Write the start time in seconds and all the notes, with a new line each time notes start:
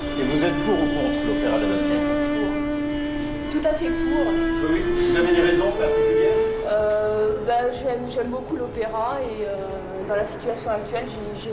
0.00 D4
3.84 E4
4.81 F4
5.74 A4
6.69 G#4